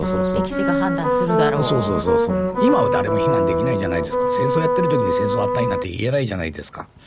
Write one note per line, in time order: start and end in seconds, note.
0.01 0.49 F#3
0.49 1.00 C#4
1.02 1.27 B3
1.27 1.52 A3
1.53 2.04 G#3
2.05 2.27 A#3
2.27 2.53 F#3
2.53 3.04 B3
3.04 4.06 E3
4.09 5.84 B3